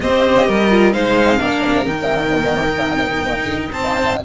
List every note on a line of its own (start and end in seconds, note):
0.00 0.48 C4
0.00 0.70 G4
0.00 0.47 C5
0.00 0.92 D#5
0.47 0.94 G3
0.47 0.93 A#4
0.70 0.92 F4
0.92 1.40 G#3
0.92 1.38 D#4
0.92 1.37 C5
0.92 1.85 F5
1.37 1.86 A#3
1.37 1.84 D4
1.37 3.69 A#4
1.84 3.23 D#3
1.84 4.16 D#4
1.84 3.72 G5
3.23 3.70 D#4
3.72 4.17 C4
3.72 4.17 C5
3.72 4.17 A5